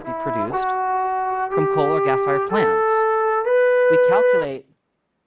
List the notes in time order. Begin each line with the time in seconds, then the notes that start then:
0.00 E4
0.52 F#4
1.50 G4
2.49 A4
3.45 B4